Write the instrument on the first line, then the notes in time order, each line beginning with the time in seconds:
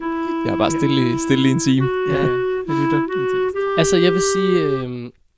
clarinet
0.00 E4
1.77 F#4
2.65 E4
3.07 F#4
3.52 G4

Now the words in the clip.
jeg er bare stille, i, stille i en time. Ja. Jeg lytter intenst. Altså, jeg vil sige, øh,